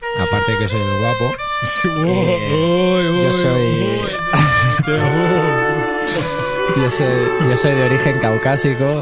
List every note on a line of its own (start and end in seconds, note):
0.02 0.69 A#4
0.69 1.37 C5
1.37 2.06 D5
2.06 4.12 C5
4.12 4.81 D5
4.82 4.98 F5
4.98 6.19 A4
6.21 6.90 B4
6.90 8.97 A4